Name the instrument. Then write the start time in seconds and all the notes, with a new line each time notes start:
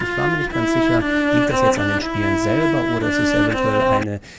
cello
0.00 F4
0.50 E4
1.00 D4
1.50 C4
1.76 D4
2.01 E4
3.01 D4
3.52 C4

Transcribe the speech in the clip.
Ich war mir nicht ganz sicher, liegt das jetzt an den Spielen selber oder ist es eventuell eine